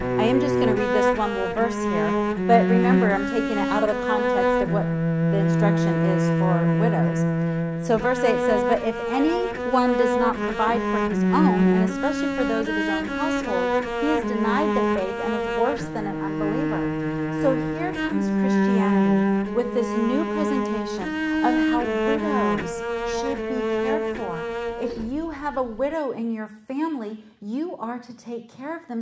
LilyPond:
\new Staff \with { instrumentName = "cello" } { \time 4/4 \tempo 4 = 77 b,4 b8 ais8 gis4 fis4 | cis'4 b4 e2~ | e2~ e16 b4 ais8.~ | ais16 b4 gis16 ais16 gis8 fis4 cis'8.~ |
cis'16 dis'8 cis'8 b8 ais8 gis4 ais8.~ | ais16 dis2~ dis8. dis'16 g8.~ | g4 gis2 dis'4 | a8 gis8 ais4 a4 ais4 | }